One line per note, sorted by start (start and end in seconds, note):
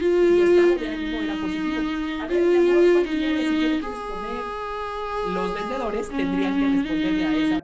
0.00 0.76 F4
0.76 2.28 D#4
2.29 3.04 F4
3.04 3.80 D#4
3.81 6.09 G#4
6.10 6.84 C#4
6.84 7.59 D#4